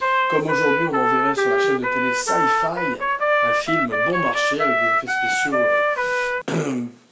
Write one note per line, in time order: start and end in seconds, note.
0.00 0.46 C5
0.47 0.92 B4
0.92 1.36 A4
1.36 1.82 G4
1.82 2.26 B4
2.26 2.72 A4
2.75 2.98 B4
2.99 3.19 C#5
3.19 3.65 D5
3.66 3.89 E5
3.91 4.12 D5
4.12 4.34 C#5
4.34 4.57 D5
4.58 5.04 E5
5.06 5.51 F#5
5.51 5.96 D5
5.96 6.42 B4